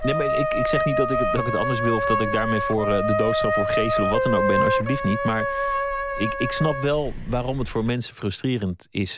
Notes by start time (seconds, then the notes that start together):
0.00 D#5
1.36 C#5
2.76 D#5
4.13 C5
4.85 C#5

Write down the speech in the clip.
Nee, maar ik, ik zeg niet dat ik, dat ik het anders wil... of dat ik daarmee voor uh, de doodstraf of geestel of wat dan ook ben. Alsjeblieft niet. Maar ik, ik snap wel waarom het voor mensen frustrerend is...